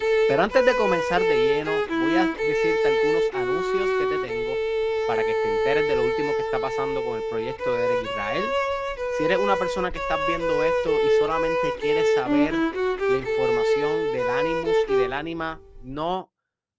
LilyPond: \new Staff \with { instrumentName = "violin" } { \time 4/4 \tempo 4 = 127 a'4 b'4. a'4 gis'8 | e'4 a'2 fis'4~ | fis'4 a'2.~ | a'1 |
b'4 cis''2 b'4~ | b'4 cis''4 b'4 a'4 | b'4 a'4 d'8 e'8 fis'8 g'8 | a'2 b'4 a'8 g'8 | }